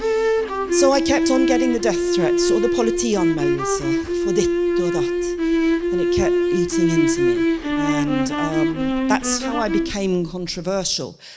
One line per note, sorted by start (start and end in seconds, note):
0.00 0.45 A4
0.48 0.68 G4
0.68 0.91 F4
0.93 1.78 E4
1.78 3.12 F4
3.16 3.38 E4
3.38 3.58 F4
3.58 3.80 G4
3.82 4.05 E4
4.06 5.38 F4
5.38 5.80 E4
5.80 6.69 F4
6.71 7.16 E4
7.16 7.36 F4
7.36 7.58 E4
7.63 8.06 D4
8.06 8.29 C4
8.29 8.51 D4
8.51 8.74 E4
8.74 9.19 C4
9.22 9.41 B3
9.41 9.52 C4
9.52 9.63 D4
9.67 9.90 E4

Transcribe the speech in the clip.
So I kept on getting the death threats or the politianmeldelse for ditt or that, and it kept eating into me. And um, that's how I became controversial.